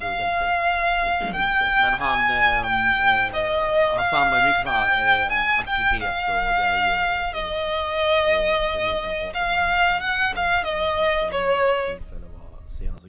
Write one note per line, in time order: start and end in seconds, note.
0.00 1.32 F5
1.32 1.99 G5
1.99 2.63 G#5
2.63 3.29 G5
3.33 3.97 D#5
3.97 4.64 F5
4.65 5.29 G5
5.29 5.62 G#5
5.66 5.99 G5
5.99 7.33 F5
7.33 9.33 D#5
9.34 10.00 F5
10.00 10.33 F#5
10.35 10.64 F5
10.64 11.30 D#5
11.31 11.98 C#5